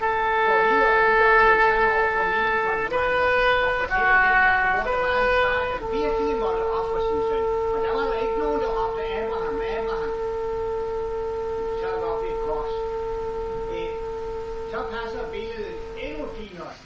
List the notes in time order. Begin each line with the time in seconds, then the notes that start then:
0.00 A4
2.90 B4
3.89 F#4
4.85 B4
5.80 A4